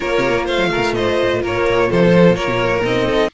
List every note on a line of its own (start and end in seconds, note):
0.00 0.48 A#3
0.00 2.82 F4
0.00 0.45 A#4
0.00 0.46 C#5
0.45 1.42 A3
0.45 0.69 C5
0.45 0.94 F5
0.71 0.94 A#4
0.94 1.42 C5
0.94 1.41 D#5
1.42 1.90 A#3
1.42 1.89 A#4
1.42 1.91 C#5
1.89 2.35 F3
1.89 2.36 A4
1.89 2.34 C5
2.34 2.83 A#3
2.34 3.07 A#4
2.34 2.81 C#5
2.82 3.29 C4
2.82 3.29 D#4
2.82 3.29 D#5
3.07 3.29 A4